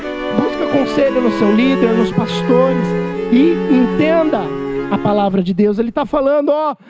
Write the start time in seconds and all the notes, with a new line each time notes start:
0.00 B3 D4 F#4 D5
0.53 A3
1.04 G#3 E4 B4 C#5
1.58 F#3 F#4 A4
2.08 F3 G#4 B4
2.64 C#4
3.14 F#3 A4
3.69 F#4
4.19 C#3 G#4
4.76 F4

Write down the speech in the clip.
Busca conselho no seu líder, nos pastores, e entenda a palavra de Deus. Ele está falando, ó,